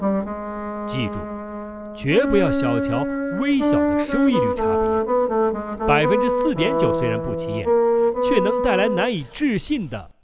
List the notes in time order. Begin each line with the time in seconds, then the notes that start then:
0.00 G3
0.24 G#3
2.08 C#4
3.58 D4
4.07 C#4
4.30 B3
4.56 A3
5.05 B3
5.28 A3
5.52 G#3
5.78 A3
6.00 B3
6.54 E3
7.64 A#3
8.13 B3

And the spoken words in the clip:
记住，绝不要小瞧微小的收益率差别，百分之四点九虽然不起眼，却能带来难以置信的。